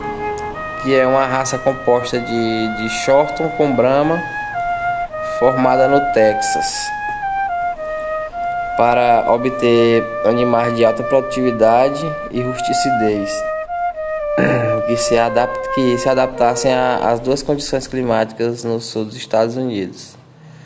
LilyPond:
\new Staff \with { instrumentName = "flute" } { \time 4/4 \tempo 4 = 112 gis'4 dis''2. | f''2.~ f''16 ais'16 gis''8~ | gis''8 f''4 dis''4 f''4 g''8~ | g''8 gis''4 g''8 f''8 dis''4 f''8~ |
f''4. d''2~ d''8~ | d''2. dis''8 f''8~ | f''8 dis''4 f''8 dis''8 d''4.~ | d''8 c''2 ais'4. | }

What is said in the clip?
que é uma raça composta de, de Shorton com Brahma, formada no Texas para obter animais de alta produtividade e rusticidez que se, adapt, que se adaptassem às duas condições climáticas no sul dos Estados Unidos.